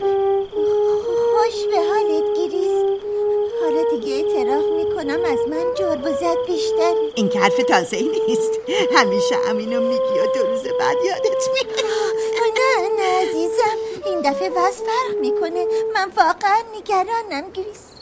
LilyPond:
\new Staff \with { instrumentName = "horn" } { \time 4/4 \tempo 4 = 120 g'4 gis'4 ais'4 gis'4~ | gis'4 g'4 gis'4 ais'4 | gis'2 ais'4 b'8 d''8 | cis''8 b'8 a'4~ a'16 b'4. a'16~ |
a'4~ a'16 b'2 c''8.~ | c''4~ c''16 b'4 c''4 a'8.~ | a'1 | d''8 cis''8 b'8 a'8 gis'4 a'4 | }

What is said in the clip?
خوش به حالت گریز حالا دیگه اعتراف می‌کنم از من جرب و زد بیشتر. این که حرف تازه ای نیست. همیشه همینو میگی و دو روز بعد یادت میاد. نه نه عزیزم. این دفعه وز فرق می‌کنه. من واقعا نگرانم گریز